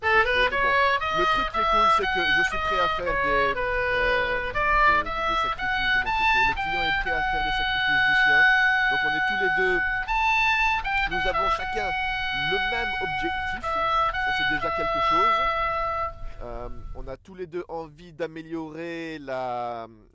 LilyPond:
\new Staff \with { instrumentName = "oboe" } { \time 4/4 \tempo 4 = 119 a'8 b'8 cis''4 dis''4 e''4 | fis''4 dis''4 cis''4 b'4~ | b'4 d''4 e''4 fis''4 | a''4 g''4 fis''2~ |
fis''1 | a''4. g''8 fis''8 e''8 fis''4~ | fis''2. e''4 | fis''4 e''2. | }